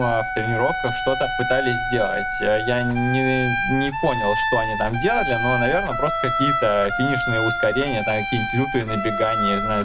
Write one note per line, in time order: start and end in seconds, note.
0.00 2.94 F#5
2.94 3.92 G5
3.92 4.90 A5
4.93 5.90 G5
5.90 6.88 E5
6.88 7.85 F5
7.85 8.83 G5
8.87 9.84 E5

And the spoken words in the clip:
э, в тренировках что-то пытались сделать. Я не, не понял, что они там делали, но, наверное, просто какие-то финишные ускорения, там какие-нибудь лютые набегания. Знаю,